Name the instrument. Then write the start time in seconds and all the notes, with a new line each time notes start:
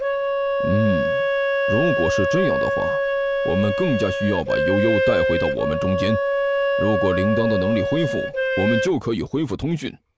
clarinet
0.00 C#5
4.45 C5
5.56 C#5
8.33 C5